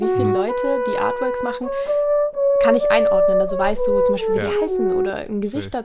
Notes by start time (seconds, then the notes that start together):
0.00 F#4
0.47 B4
1.62 C#5
1.86 D5
2.33 C#5
2.79 D5
3.48 C#5
3.75 B4
4.18 A4
4.42 G#4
4.66 F#4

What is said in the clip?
wie viele mhm. Leute die Artworks machen, kann ich einordnen. Also weißt du zum Beispiel, wie ja. die heißen oder ein Gesicht Safe.